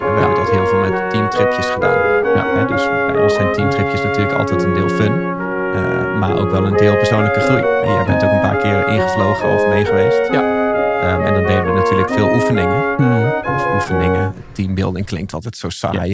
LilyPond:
<<
  \new Staff \with { instrumentName = "trumpet" } { \time 4/4 \tempo 4 = 134 cis''2. dis''4 | f''4 fis''4 f''4 dis''4 | f''2 cis''2 | ais'2 gis'4 dis''4 |
f''4 fis''8 ais''8 gis''4 f''4 | ais''4 gis''4 fis''2 | f''4 dis''4 cis''4 dis''4 | f''4 fis''4 gis''4 fis''4 | }
  \new Staff \with { instrumentName = "horn" } { \time 4/4 gis'4 ais'2 b'4~ | b'4 ais'4 gis'2~ | gis'1 | fis'2 gis'8 ais'8 c''4 |
cis''2 dis''4 cis''4~ | cis''4 c''4 cis''4 dis''4~ | dis''8 cis''4 c''8 ais'4 gis'4~ | gis'4 ais'4 b'16 cis''16 b'8 ais'4 | }
  \new Staff \with { instrumentName = "trombone" } { \time 4/4 f'2 fis'2 | gis'4 cis'2~ cis'8 c'8 | cis'1~ | cis'2. gis'4~ |
gis'4 fis'8 f'8 dis'4 gis'4 | fis'8 f'8 dis'4 ais'4 gis'4~ | gis'4. fis'8 f'4 dis'4 | cis'4. dis'8 f'4 cis'4 | }
  \new Staff \with { instrumentName = "tuba" } { \time 4/4 cis'4 ais4 fis4 b4 | ais8 gis8 ais8 c'8 cis'4 gis4 | cis2 f2 | fis2 f4 gis4 |
cis'8 c'8 ais4 c'4 cis'4 | fis4 gis4 ais4 c'4 | cis'4 gis4 ais4 c'4 | cis'2 cis4 fis4 | }
>>